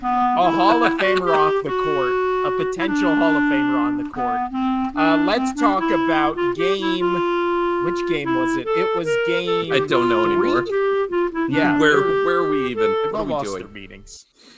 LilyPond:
\new Staff \with { instrumentName = "clarinet" } { \time 4/4 \tempo 4 = 146 b4 e'4. fis'8 g'4 | fis'2~ fis'8. e'16 d'4~ | d'2 b4 c'4 | d'4 c'8 d'8 e'4. f'8 |
g'8 e'8 f'2. | e'4 a'4 ais'4 a'8 g'8 | f'2 g'4 f'8 e'8 | d'4 g'2 a'4 | }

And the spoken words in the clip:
a Hall of Famer off the court, a potential Hall of Famer on the court. Uh, let's talk about game which game was it? It was game. I don't know three? anymore. Yeah, where where are we even? What are we lost doing? Their meetings.